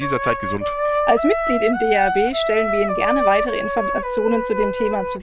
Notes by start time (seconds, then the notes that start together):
0.00 C#5
0.60 D5
1.15 E5
1.72 F#5
2.31 E5
2.88 D5
3.46 C#5
4.02 B4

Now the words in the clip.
dieser Zeit gesund. Als Mitglied im DAB stellen wir Ihnen gerne weitere Informationen zu dem Thema zur